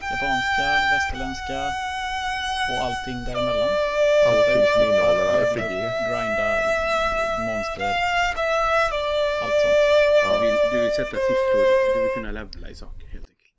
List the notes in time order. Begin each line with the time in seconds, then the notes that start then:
0.00 G5
1.14 F#5
3.34 D5
5.58 E5
7.78 F5
8.36 E5
8.91 D5
11.14 C5